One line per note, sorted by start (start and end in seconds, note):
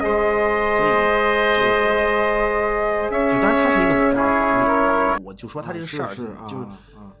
0.00 3.09 G#3
0.00 4.15 G#4
0.00 3.12 C5
0.00 3.10 D#5
3.09 5.16 C#4
3.09 4.15 C#5
3.09 4.14 E5
4.15 5.18 E4
4.15 4.66 G#4
4.15 5.18 C#5
4.67 5.18 A#4